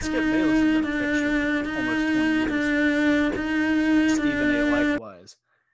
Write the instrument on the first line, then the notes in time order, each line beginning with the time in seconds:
cello
0.01 D#4
0.83 D4
1.64 D#4
2.48 D4
3.35 D#4
4.17 D4